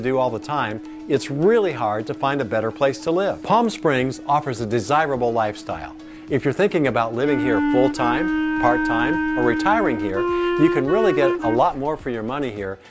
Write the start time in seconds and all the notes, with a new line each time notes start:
0.00 D#4
7.21 D4
7.94 D#4
10.13 F4
10.84 F#4
11.19 F4
11.38 D#4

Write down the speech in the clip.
do all the time, it's really hard to find a better place to live. Palm Springs offers a desirable lifestyle. If you're thinking about living here full time, part time, or retiring here, you can really get a lot more for your money here